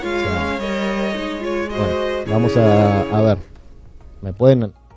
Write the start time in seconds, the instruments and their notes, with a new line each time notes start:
0.00 cello G#3, viola F4, violin C#5 F5
0.31 viola C#4
0.58 cello G3, viola A#4, violin D#5
1.14 cello G#3, viola D#4
1.39 viola F4, violin C#5
1.69 viola F#4, violin C5 D#5
2.25 cello C#3, viola E4, violin G#4 C#5